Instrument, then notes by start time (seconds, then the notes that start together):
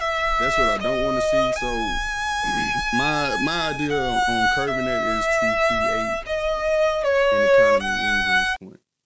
violin
0.00 E5
0.80 D#5
1.55 G#5
3.90 F#5
4.67 E5
6.26 D#5
7.03 C#5
7.80 F#5